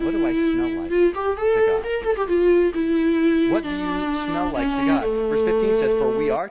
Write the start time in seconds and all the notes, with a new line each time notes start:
0.00 E4
0.90 F4
1.14 G4
1.37 A4
1.84 A#4
2.04 A4
2.16 G4
2.27 F4
2.74 E4
3.63 D4
4.55 C#4
5.00 A3